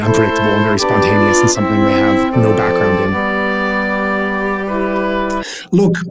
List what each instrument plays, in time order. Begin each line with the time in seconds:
0.00 bassoon A3, saxophone E4, viola A4, oboe C5
0.77 bassoon B3, saxophone D4, viola G4, oboe D5
1.17 viola F4
1.53 bassoon C4, saxophone C4, viola E4, oboe E5
2.31 bassoon F3, viola A4, oboe D5
3.08 bassoon G3, saxophone B3, viola G4
4.66 saxophone E4, oboe B4